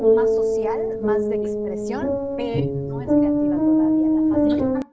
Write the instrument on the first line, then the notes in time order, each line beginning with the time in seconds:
tuba
0.00 A3
1.01 G#3
2.01 C#4
2.54 C#3
3.07 D4
3.56 D#4
4.33 D4
4.59 C4